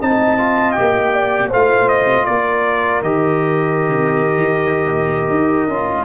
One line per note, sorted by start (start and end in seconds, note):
0.00 0.77 C4
0.00 0.38 D#4
0.00 1.13 D#5
0.00 0.71 A5
0.38 0.75 F4
0.71 1.51 G4
0.71 1.47 G5
0.78 1.53 A#3
1.13 1.49 D5
1.49 2.28 A3
1.49 3.03 F4
1.49 2.25 C5
1.49 1.88 F5
1.88 2.25 D#5
2.25 3.01 A#3
2.25 6.03 A#4
2.25 3.01 D5
3.01 5.29 D#3
3.01 5.69 G4
3.01 6.03 D#5
5.29 5.67 D#4
5.67 6.03 C#4
5.67 6.03 F4